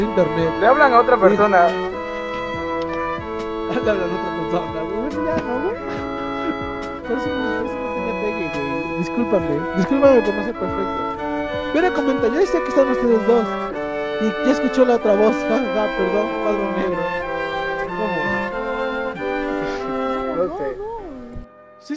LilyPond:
<<
  \new Staff \with { instrumentName = "oboe" } { \time 4/4 \tempo 4 = 94 cis''2 dis''4 e''4~ | e''8 d''8 cis''2. | b'4 e''2 fis''4 | gis''2. fis''8 gis''8~ |
gis''8 e''4 fis''2 d''8~ | d''8 e''4 fis''2 g''8~ | g''2~ g''8 a''8 g''4 | a''4 f''4 g''8 f''8 e''4 | }
  \new Staff \with { instrumentName = "saxophone" } { \time 4/4 a'2. b'4~ | b'4 a'2. | b'8 a'8 gis'2 b'4~ | b'1~ |
b'8 a'4. b'8 cis''4 b'8~ | b'4 cis''8 d''2~ d''8~ | d''8 c''2.~ c''8~ | c''2 g'2 | }
  \new Staff \with { instrumentName = "cello" } { \time 4/4 e'2 fis'4 e'4~ | e'1~ | e'2. dis'4 | e'1~ |
e'4. d'4 cis'4 fis'8~ | fis'8 g'4 a'2 d'8~ | d'8 e'2 f'8 g'4 | f'4 c'4 d'4 c'4 | }
  \new Staff \with { instrumentName = "bassoon" } { \time 4/4 a,4 a4 gis8 fis8 gis4 | e4 a2. | gis4 cis'2 b8 a8 | gis8 fis8 e4. e'4 d'8~ |
d'8 cis'4 d'4 ais4 b8~ | b8 g4 d4 d'8 c'8 b8~ | b8 c'8 ais8 a8 g8 f8 e4 | f8 g8 a4 b4 c'4 | }
>>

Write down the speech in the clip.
el internet. Le hablan a otra persona. Le hablan a otra persona, güey. Bueno, ya, ¿no, güey? Por eso, no, por eso no tenía pegue, güey. Discúlpame. Discúlpame por no ser perfecto. Vera comenta, yo decía que están ustedes dos. Y ya escuché la otra voz, jajaja, ja, ja, perdón, cuadro negro. ¿Cómo? Pues somos no dos, sé. no. Sí